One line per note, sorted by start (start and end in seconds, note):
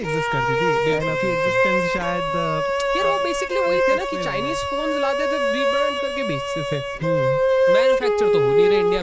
0.03 1.00 A#4
1.00 2.00 C5
2.01 3.50 C#5
3.50 3.99 C5
3.99 6.99 C#5
7.01 8.00 C5
8.00 9.00 G#4